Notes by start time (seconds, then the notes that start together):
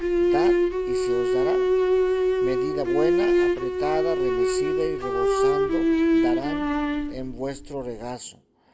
0.00 F4
0.70 F#4
2.84 F4
3.57 F#4
5.00 G4
5.69 E4
6.42 D4